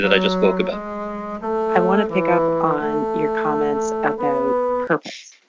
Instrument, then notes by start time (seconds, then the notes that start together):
bassoon
0.02 F#3
0.70 G#3
1.41 A3
2.08 E3
2.78 A3
4.17 B3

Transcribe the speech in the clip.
that I just spoke about. I want to pick up on your comments about purpose